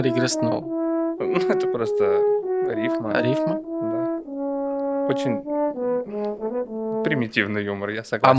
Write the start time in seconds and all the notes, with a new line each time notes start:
0.00 E4
0.29 D#4
0.61 E4
1.17 F#4
1.81 G#4
2.42 F#4
2.71 E4
3.01 D#4
3.62 E4
4.25 C#4
5.44 D4
5.74 B3
6.06 G#3
6.39 A3
6.50 B3
6.65 A3